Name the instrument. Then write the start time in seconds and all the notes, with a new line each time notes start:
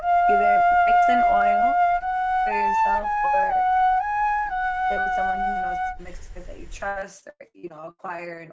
flute
0.00 F5
2.00 F#5
2.49 A5
3.02 G#5
3.49 F#5
3.99 G#5
4.49 F#5